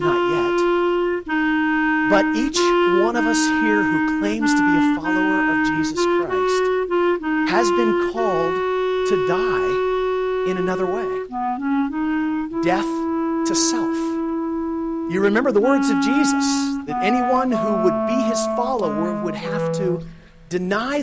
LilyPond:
\new Staff \with { instrumentName = "clarinet" } { \time 4/4 \tempo 4 = 96 f'2 dis'2 | f'4 dis'2 d'4 | dis'4. f'8 fis'4 f'8 dis'8 | f'4 fis'2.~ |
fis'2 b8 cis'8 dis'4 | e'1~ | e'4 cis'2 b4 | a2 gis4 e4 | }